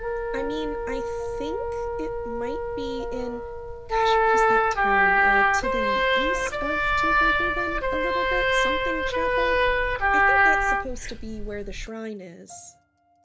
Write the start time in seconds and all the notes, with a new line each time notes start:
0.00 A#4
3.89 A4
4.75 G4
5.62 C5
6.51 D5
7.81 C5
9.11 B4
10.00 G4